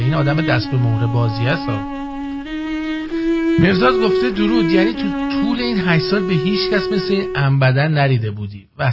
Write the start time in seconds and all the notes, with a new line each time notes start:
0.00 D#4
0.61 C#4
2.45 D#4
3.10 E4
3.69 F#4
4.36 E4
4.93 C#4
5.59 F#4